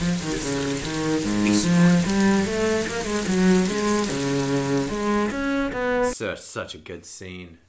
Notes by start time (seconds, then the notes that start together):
0.00 F3
0.20 D#3
0.41 C#3
0.84 D#3
1.24 G#2
1.62 F3
2.05 G3
2.45 A3
2.87 A#3
3.05 G#3
3.27 F#3
3.67 G#3
4.09 C#3
4.89 G#3
5.31 C#4
5.72 B3